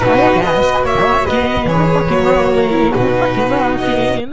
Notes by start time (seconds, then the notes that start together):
0.00 B2 D#4 F#4 B4
0.40 B3 F#4 B4 D#5
0.83 A#3 C#5 E5
1.25 B3 B4 D#5
1.65 E3 G#4 C#5
2.08 F#3 F#4
2.52 A#4
2.69 E4
2.92 B2 D#4 F#4 B4
3.77 B3 D#5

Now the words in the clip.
Kyle Gas. Rocking and fucking rolling and fucking rocking